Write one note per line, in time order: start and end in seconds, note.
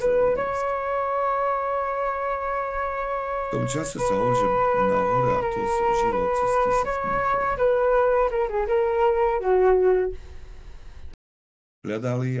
0.00 0.35 B4
0.35 3.97 C#5
3.97 5.41 B4
5.41 6.12 A#4
6.12 6.84 B4
6.84 7.56 C#5
7.57 8.29 B4
8.30 8.48 A#4
8.48 8.66 G#4
8.67 9.39 A#4
9.39 10.11 F#4